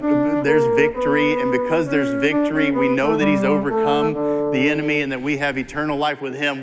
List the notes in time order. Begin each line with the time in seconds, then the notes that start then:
0.00 D4
0.45 A#3
0.93 B3
1.84 C#4
2.29 D4
2.52 C#4
2.72 B3
3.02 A3
3.19 G3
3.68 A3
4.12 D3